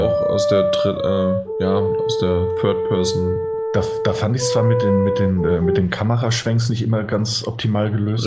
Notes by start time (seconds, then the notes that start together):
0.00 D5
0.94 C#5
1.45 A4
4.37 B4
5.36 A4
5.60 G4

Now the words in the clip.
auch aus der äh, ja, aus der Third Person Da, da fand ich es zwar mit den, mit, den, äh, mit den Kameraschwenks nicht immer ganz optimal gelöst.